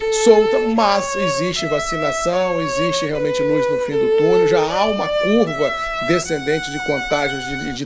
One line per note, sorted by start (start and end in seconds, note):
0.00 0.75 A4
0.77 1.54 C#5
1.55 2.32 E5
2.32 3.10 C#5
3.14 3.90 B4
3.90 4.68 A4
4.69 5.47 D5
5.47 6.24 E5
6.24 7.78 F#5